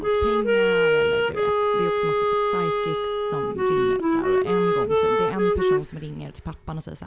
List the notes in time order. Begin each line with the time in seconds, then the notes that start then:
0.00 G#4
0.44 A#4
1.33 G#4
3.55 F#4
3.99 E4
4.21 F#4
4.44 G#4
4.87 A4
5.35 G#4
5.56 F#4